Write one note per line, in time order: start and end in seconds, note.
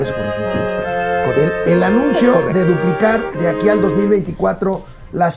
0.00 0.43 G#3
0.00 0.82 G#4
0.00 2.49 C5
0.00 0.84 D#5
0.43 0.84 F#3
0.82 1.67 F3
0.82 1.66 A4
0.82 1.26 F5
1.26 1.67 D#5
1.69 2.51 A#3
1.69 2.49 F4
1.69 3.33 C#5
2.49 3.34 D#3
2.49 3.33 G4
2.49 3.32 A#4
3.33 4.17 G#3
3.33 4.17 D#4
3.33 4.20 G#4
3.33 4.16 C5